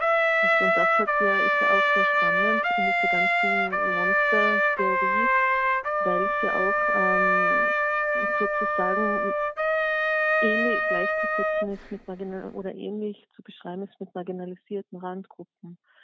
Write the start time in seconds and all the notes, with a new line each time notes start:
0.00 E5
1.06 D5
2.63 F5
3.71 D5
4.77 C5
5.84 D5
9.56 D#5